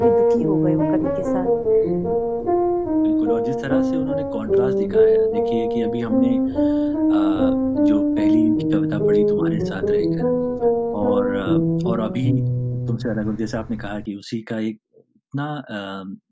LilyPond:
\new Staff \with { instrumentName = "tuba" } { \time 4/4 \tempo 4 = 147 ais4 dis4 dis'8 cis'8 c'8 ais8 | a8 f8 ais4 f'4 dis'4 | ais4 c'4 cis'4 g4 | a4 ais2 c'4 |
d'4 dis'4 c'4 d'4 | dis'4 dis4 gis4 e8 fis8 | gis8 e8 b4 ais4 b4 | e4 fis4 b,2 | }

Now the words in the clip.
भी दुखी हो गए हो कवि के साथ। बिल्कुल और जिस तरह से उन्होंने कॉन्ट्रास्ट दिखाया देखिए कि अभी हमने आ, जो पहली इनकी कविता पढ़ी तुम्हारे साथ रहकर और और अभी तुमसे अलग जैसे आपने कहा कि उसी का एक इतना